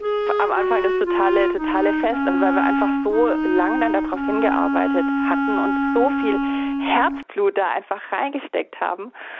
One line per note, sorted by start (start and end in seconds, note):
0.00 0.51 G#4
0.51 1.03 F#4
1.03 1.55 F4
1.55 2.07 D#4
2.07 3.08 C#4
3.08 4.11 D#4
4.11 7.22 C#4